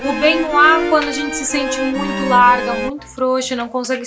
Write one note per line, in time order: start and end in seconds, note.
0.00 0.48 C4
0.00 0.50 D#4
0.00 0.49 C5
0.00 0.48 G#5
0.48 0.97 D4
0.48 0.96 F4
0.48 1.46 A#4
0.48 0.97 F5
0.96 2.90 D#4
0.96 1.47 D#4
0.96 1.48 G5
1.47 1.94 C4
1.47 1.93 C5
1.47 1.93 G#5
1.93 2.42 G3
1.93 2.41 C#5
1.93 2.40 A#5
2.40 2.90 G#3
2.40 2.90 C5
2.40 2.89 G#5